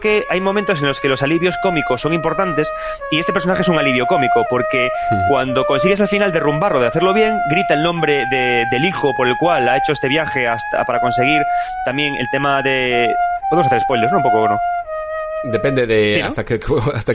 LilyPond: \new Staff \with { instrumentName = "flute" } { \time 4/4 \tempo 4 = 121 cis''2. f''4 | dis''2 cis''4 dis''4 | f''4 dis''4 f''4 d''4 | dis''2 f''2 |
g''2 gis''4 g''4 | gis''2 f''4. fis''8 | gis''2 f''4 g''4 | f''2 dis''2 | }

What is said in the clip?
que hay momentos en los que los alivios cómicos son importantes y este personaje es un alivio cómico porque cuando consigues al final derrumbarlo, de hacerlo bien, grita el nombre de, del hijo por el cual ha hecho este viaje hasta para conseguir también el tema de... Podemos hacer spoilers, ¿no? Un poco, ¿no? Depende de ¿Sí, no? hasta, qué, hasta